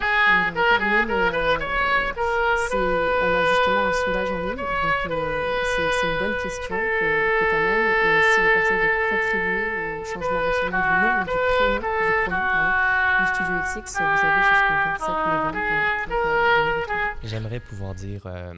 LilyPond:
\new Staff \with { instrumentName = "oboe" } { \time 4/4 \tempo 4 = 112 gis'4 ais'8 gis'8 ais'8 b'8 cis''4 | ais'4 b'2.~ | b'8 cis''4 b'2~ b'8~ | b'8 a'2.~ a'8~ |
a'2. b'4 | fis'4 b'4 a'4 fis'4~ | fis'2 g'2 | dis'4 gis'4 ais'4. gis'8 | }